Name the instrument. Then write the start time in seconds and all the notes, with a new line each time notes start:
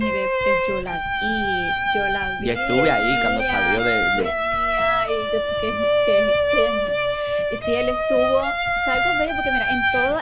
violin
0.00 C5
0.86 G5
2.55 F5
3.39 G5
3.78 F5
4.24 E5
5.07 D5
7.61 D#5
8.42 F5
9.28 G5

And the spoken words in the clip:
mi bebé porque yo la vi, yo la vi. Yo estuve es ahí cuando salió de- de- es mía y yo sé que, que, que ella es mía. Y sí, él estuvo, fue algo bello porque mira, en, todo,